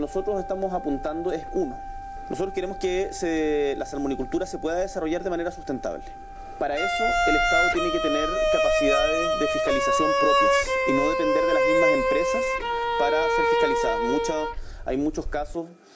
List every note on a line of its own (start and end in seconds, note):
0.00 6.77 G5
6.77 7.73 F5
7.76 9.68 D#5
9.68 10.65 C#5
10.66 12.59 C5
12.60 14.54 A#4